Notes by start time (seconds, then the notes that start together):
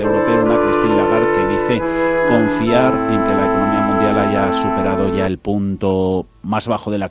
0.00 D3 E4 A4 C5
0.42 F4 B4 D5
0.87 A4 B4
1.77 E3 E4 G#4
2.21 D4
2.64 A2 C4 E4 A4
4.40 A3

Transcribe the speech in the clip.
Europeo, una Christine Lagarde, que dice confiar en que la economía mundial haya superado ya el punto más bajo de la